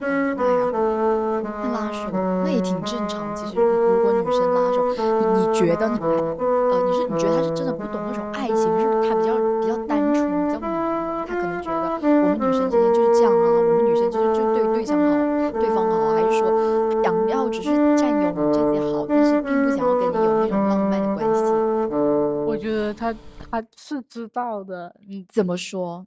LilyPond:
\new Staff \with { instrumentName = "bassoon" } { \time 4/4 \tempo 4 = 85 cis'8 b8 a4 gis4 fis4 | gis4 ais4 b4 a4 | gis8 e8 b4 e4 gis4 | a2 d'4 e'4 |
f'8 e'8 d'8 c'8 ais2 | a4 d'4 a2~ | a4 d'4 d4 d'8 cis'8 | b8 a8 g4 a4 d4 | }